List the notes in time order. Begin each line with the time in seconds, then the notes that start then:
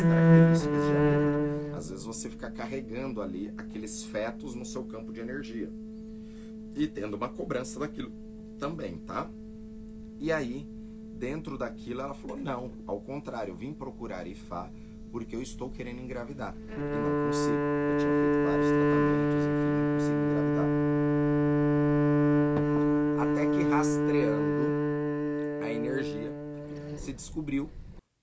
0.00 E3
0.59 D3
1.76 A3
16.76 D3